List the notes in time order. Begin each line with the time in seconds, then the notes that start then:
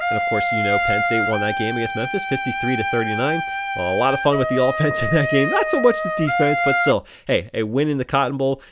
0.00 F5
1.32 G5
4.31 D#5
6.27 F5